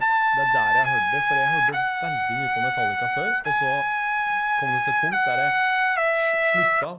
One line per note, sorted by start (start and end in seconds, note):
0.00 0.85 A5
0.85 1.70 G#5
1.72 3.44 F#5
3.44 5.12 G#5
5.12 5.96 F#5
5.96 6.82 E5